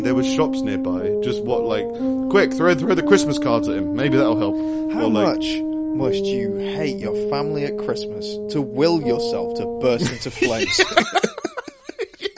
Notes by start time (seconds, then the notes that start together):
0.00 C4
0.98 G#3
1.49 A#3
1.99 C4
2.99 D4
4.00 D#4
6.00 G3
7.00 G#3
9.01 A#3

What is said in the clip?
there were shops nearby. Just what, like, quick, throw throw the Christmas cards at him. Maybe that'll help. How like, much must you hate your family at Christmas to will yourself to burst into flames?